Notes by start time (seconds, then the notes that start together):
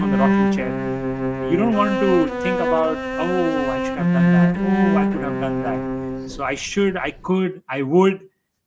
0.00 G3
0.58 C3
1.72 C4
2.28 B3
2.84 C4
3.97 F3
4.55 G3
5.14 C3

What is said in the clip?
on the rocking chair you don't want to think about oh i should have done that oh i could have done that so I should, I could, I would.